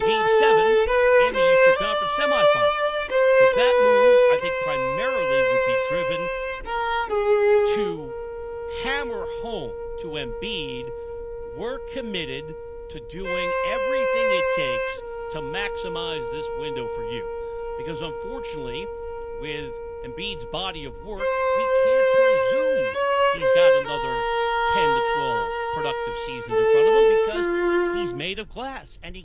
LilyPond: \new Staff \with { instrumentName = "violin" } { \time 4/4 \tempo 4 = 68 a'4 b'8 c''8 d''4. c''8 | b'4 c''2~ c''8 ais'8 | gis'4 ais'2.~ | ais'2. c''4~ |
c''4 ais'2.~ | ais'1 | c''2 cis''8 c''8 ais'4~ | ais'2 a'4 f'4 | }